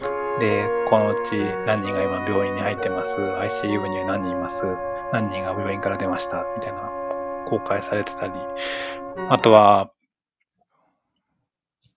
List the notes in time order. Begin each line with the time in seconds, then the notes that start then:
0.00 C#4 F4 G#4 C#5
0.47 A#3 A#4
1.38 F#3 F#4
1.81 B3 B4 D#5
2.76 A#3 C#5 F#5
3.66 F#3 A#5
4.10 C#4 F4 G#5
9.15 F#3 F#4 A#5
9.41 F4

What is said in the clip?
で、このうち何人が今病院に入ってます？ICU には何人います？何人が病院から出ました？みたいな公開されてたり。あとは、